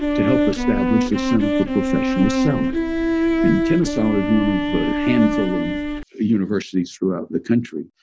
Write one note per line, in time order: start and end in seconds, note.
0.00 0.55 D4
0.56 1.11 B3
1.13 1.39 C4
1.39 1.66 D4
1.66 2.73 C4
2.73 3.82 E4
3.83 6.01 D4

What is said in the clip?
to help establish a Center for Professional Selling. And Kennesaw is one of a handful of universities throughout the country